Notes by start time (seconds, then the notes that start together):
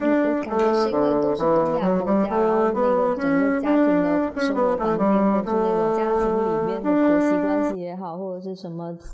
0.00 D4
0.49 A3
0.90 D3
1.37 E3
1.81 F#3
2.05 G3
2.29 A3
2.73 B3
3.16 C#4
3.63 D4
4.35 C#4
4.54 B3
4.78 A3
4.97 G3
5.45 A3
6.83 D4